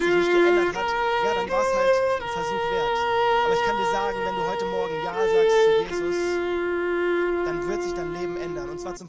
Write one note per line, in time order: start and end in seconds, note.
0.00 0.73 F4
0.74 1.47 A#4
1.48 2.20 C5
2.20 5.12 A#4
5.12 5.85 A4
5.89 8.97 F4